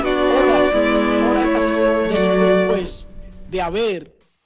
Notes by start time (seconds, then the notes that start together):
0.00 B3 D4 F#4 D5
0.72 G#3 B3 E4
1.40 A3 C#5
2.09 F#3 F#4 D5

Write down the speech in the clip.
horas, horas después de haber